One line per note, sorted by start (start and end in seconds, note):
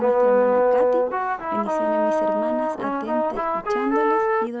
0.00 1.11 B3
1.11 1.39 F#4
1.39 1.65 E4
1.65 2.78 D#4
2.80 3.06 C#4
3.06 3.34 D#4
3.35 3.63 E4
3.65 3.90 G#4
3.90 4.47 A4